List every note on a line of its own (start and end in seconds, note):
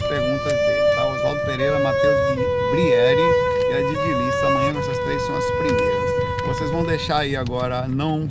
0.00 1.58 D5
1.58 2.36 C#5
2.36 3.94 B4
3.94 4.73 C#5
4.74 7.11 B4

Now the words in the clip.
perguntas dele, tá? Oswaldo Pereira, Matheus Brieri e a Didi Lissa, amanhã essas três são as primeiras. Vocês vão deixar aí agora, não